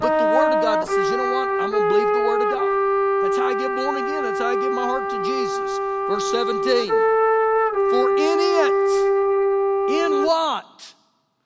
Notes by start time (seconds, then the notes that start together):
0.00 D#4
0.86 G4
1.71 G#4
2.57 G4
6.88 A4
7.73 G4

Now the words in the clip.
but the Word of God that says, you know what? I'm going to believe the Word of God. That's how I get born again. That's how I give my heart to Jesus. Verse 17. For in it, in what?